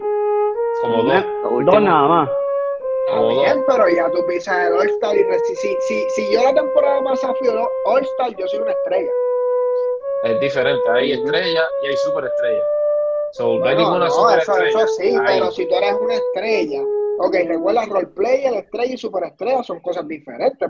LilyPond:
\new Staff \with { instrumentName = "horn" } { \time 4/4 \tempo 4 = 108 gis'4 ais'4 gis'2 | cis''4 c''2. | gis'4 ais'4 c''2~ | c''2. cis''4 |
b'2 cis''4 b'4 | a'8 b'8 cis''4 d''2 | c''4 b'4 a'4 g'8 a'8 | b'4. a'8 gis'4 e'4 | }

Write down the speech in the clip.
Como dos. Dos nada más. Está Como bien, pero ya tú pisas el All-Star y reci- si, si, si yo la temporada pasada fui All-Star, yo soy una estrella. Es diferente. Hay Ujú. estrellas y hay superestrellas. So, no hay ninguna no, eso, superestrella. eso sí, Ahí. pero si tú eres una estrella, ok, recuerda, roleplayer, estrella y superestrella son cosas diferentes.